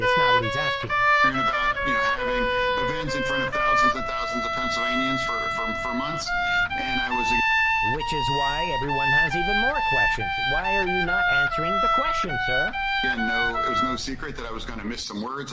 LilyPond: \new Staff \with { instrumentName = "oboe" } { \time 4/4 \tempo 4 = 137 b'4 cis''4 d''4 e''8 d''8 | cis''4 b'2 c''4 | d''4 e''2.~ | e''2~ e''16 f''4 g''8.~ |
g''16 a''2 ais''4.~ ais''16~ | ais''16 a''4 g''4 a''4 g''8.~ | g''16 a''8 g''8 f''4 e''4.~ e''16 | fis''4 g''4 fis''4 e''4 | }